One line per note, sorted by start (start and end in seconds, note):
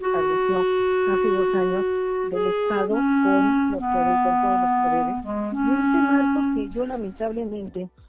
0.00 2.31 F#4
2.31 2.89 G#4
2.89 3.77 C#4
3.77 5.23 B3
5.23 5.52 G#3
5.52 6.68 C#4